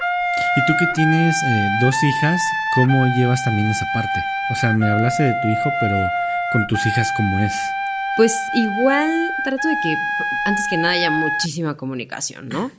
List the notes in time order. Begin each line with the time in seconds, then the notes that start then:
0.00 F5
0.97 G5
1.91 A5
2.88 G5
4.80 F5
6.72 G5
9.56 G#5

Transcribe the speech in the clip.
Y tú que tienes eh, dos hijas, ¿cómo llevas también esa parte? O sea, me hablaste de tu hijo, pero con tus hijas, ¿cómo es? Pues igual trato de que antes que nada haya muchísima comunicación, ¿no?